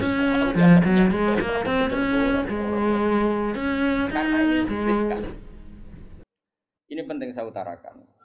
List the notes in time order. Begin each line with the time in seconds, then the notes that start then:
0.00 C#4
0.55 F3
0.84 F#3
1.11 G#3
1.40 A#3
1.65 C4
1.90 C#4
2.48 G#3
3.55 C#4
4.10 D#4
4.68 G#3